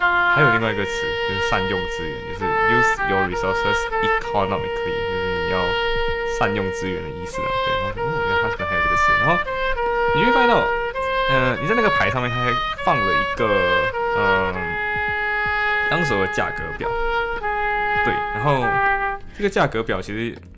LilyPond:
\new Staff \with { instrumentName = "oboe" } { \time 4/4 \tempo 4 = 100 f'4 ais'2. | a'4 g'8 ais'4 a'8 ais'4~ | ais'1~ | ais'16 c''4 ais'4 d''4. c''16~ |
c''16 ais'2 c''4 cis''8.~ | cis''16 dis''4 cis''4 c''4 ais'8.~ | ais'16 gis'2.~ gis'8. | ais'4 gis'2 g'4 | }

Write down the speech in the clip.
还有另外一个词就是善用资源，就是 use your resources economically，就是你要 善用资源的意思啊。对，然后就哦，原来 husband 还有这个词，然后 你就会发现到，呃，你在那个牌上面，它还放了一个呃，当时的价格表。对，然后这个价格表其实